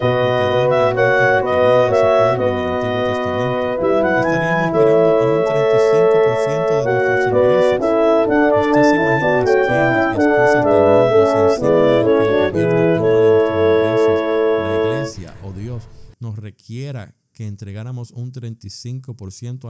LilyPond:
<<
  \new Staff \with { instrumentName = "clarinet" } { \time 4/4 \tempo 4 = 127 dis''4. e''8 fis''4 dis''4 | e''4 dis''2. | e''8 fis''8 gis''4 e''2~ | e''2~ e''8 fis''4 d''8~ |
d''8 e''4 fis''8 d''8 a''4. | g''4. fis''4 e''4.~ | e''8 d''4 cis''4 b'4 cis''8~ | cis''1 | }
  \new Staff \with { instrumentName = "horn" } { \time 4/4 b'2 cis''4 b'4 | cis''4 b'2.~ | b'2 cis''2~ | cis''2.~ cis''8 b'8~ |
b'8 a'2. d''8 | cis''8 d''8 e''8 a'4 b'4 a'8~ | a'8 e'4. fis'8 gis'4 a'8~ | a'1 | }
  \new Staff \with { instrumentName = "horn" } { \time 4/4 fis'1~ | fis'1 | e'2.~ e'8 a'8~ | a'2~ a'8 fis'4.~ |
fis'8 e'4 d'4. e'8 fis'8~ | fis'8 e'4 d'2 cis'8~ | cis'8 b4 cis'8 d'8 e'4.~ | e'1 | }
  \new Staff \with { instrumentName = "tuba" } { \time 4/4 b,4 b4 ais4 b4 | ais4 b2. | g8 fis8 e4 a2~ | a2~ a8 ais4 b8~ |
b8 cis'4 d'4. cis'8 b8 | a8 b8 cis'8 d'4 gis4 a8~ | a8 gis4 a4 e4 a8~ | a1 | }
>>